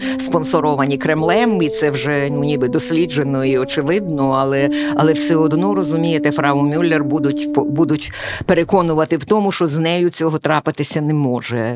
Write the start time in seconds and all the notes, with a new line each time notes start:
0.00 C4
1.17 A3
2.26 B3
3.44 C#4
4.56 D4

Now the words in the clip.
спонсоровані Кремлем, і це вже ну, ніби досліджено і очевидно, але але все одно розумієте, фрау Мюллер будуть будуть будуть переконувати в тому, що з нею цього трапитися не може.